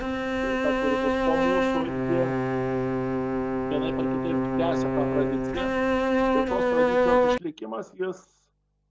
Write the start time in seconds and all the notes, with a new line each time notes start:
0.00 C4
1.85 C3
5.55 C4
6.47 B3